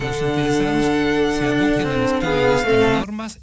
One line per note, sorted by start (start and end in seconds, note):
0.00 1.42 D3
0.00 2.64 D4
0.00 2.22 A4
0.00 2.20 F#5
1.42 1.82 D4
1.83 2.23 C4
2.20 2.63 B3
2.20 2.65 G#4
2.20 3.01 F5
2.63 3.03 A3
2.63 3.04 C4
2.63 3.04 A4